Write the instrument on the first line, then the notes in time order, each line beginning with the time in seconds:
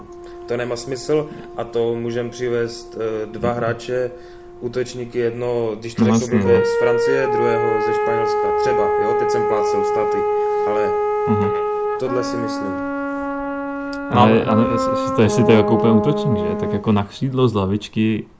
trombone
0.00 F4
6.43 A#4
7.22 G#4
12.06 C#4
14.43 C4
15.24 G#3